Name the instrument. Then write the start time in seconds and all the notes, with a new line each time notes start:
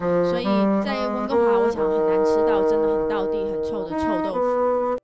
bassoon
0.00 F3
0.43 G3
0.85 G#3
1.30 A#3
1.75 D#3
3.89 D#4
4.32 B3